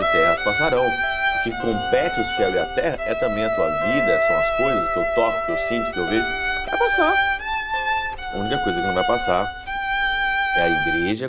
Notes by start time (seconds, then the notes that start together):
0.00 E5
0.37 F#5
0.76 G5
1.50 F#5
2.98 E5
5.92 F#5
6.67 G5
7.39 A5
8.18 F#5
9.65 G5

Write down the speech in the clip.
e terras passarão, o que compete o céu e a terra é também a tua vida, são as coisas que eu toco, que eu sinto, que eu vejo. Vai passar. A única coisa que não vai passar é a igreja,